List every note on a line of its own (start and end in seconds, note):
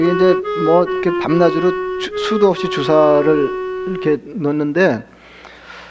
0.00 0.42 F#4
0.42 0.84 G#4
0.84 1.04 F#4
1.04 1.25 F4
1.25 2.08 F#4
2.08 2.50 G#4
2.52 4.17 F#4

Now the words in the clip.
이게 이제 뭐 이렇게 밤낮으로 주, 수도 없이 주사를 이렇게 놓는데,